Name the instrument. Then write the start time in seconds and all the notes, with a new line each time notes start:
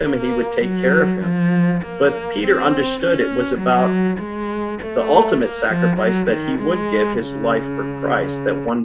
cello
0.01 A#3
0.61 F#3
1.21 F3
1.82 A#3
2.42 C4
3.00 C#4
3.56 F#3
4.18 G#3
4.82 A3
5.42 A#3
5.70 F3
5.96 F#3
6.28 D#3
6.58 G#3
7.19 C#3